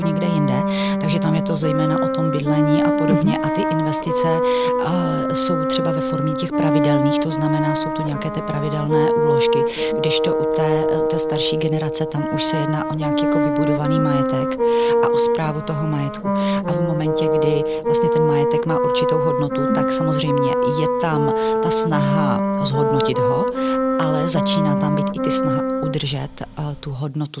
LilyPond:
\new Staff \with { instrumentName = "bassoon" } { \time 4/4 \tempo 4 = 74 g2 c'4 d'4 | dis'4 b4 c'2 | d'4 dis'4 gis4 ais4 | dis2. dis'4 |
d'4 c'4 ais4 gis4 | g8 f8 dis4 ais4 b4 | c'4 b4 a4 g4 | a8 b8 c'4 g4 c'4 | }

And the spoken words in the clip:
někde jinde, takže tam je to zejména o tom bydlení a podobně mm-hmm. a ty investice uh, jsou třeba ve formě těch pravidelných, to znamená, jsou to nějaké ty pravidelné úložky, kdežto u té, té starší generace tam už se jedná o nějaký jako vybudovaný majetek, a o zprávu toho majetku. A v momentě, kdy vlastně ten majetek má určitou hodnotu, tak samozřejmě je tam ta snaha zhodnotit ho, ale začíná tam být i ty snaha udržet uh, tu hodnotu